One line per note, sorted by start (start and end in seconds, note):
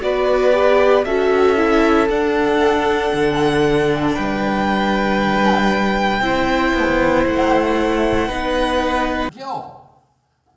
0.00 1.05 B3
0.00 0.52 F#4
0.00 1.05 B4
0.00 1.04 D5
0.52 1.03 G4
1.04 2.08 C#4
1.04 1.56 F#4
1.04 4.14 A4
1.04 2.08 E5
1.56 2.08 E4
2.08 3.12 D4
2.08 6.22 D4
2.08 4.14 F#5
3.13 4.16 D3
4.14 6.20 G3
4.14 6.21 B4
4.14 7.25 G5
6.20 6.72 C4
6.20 8.28 E4
6.20 8.27 C5
6.73 7.25 B3
7.26 8.29 A3
7.26 9.29 F#5
8.27 9.29 B3
8.27 9.29 D#4
8.27 9.29 B4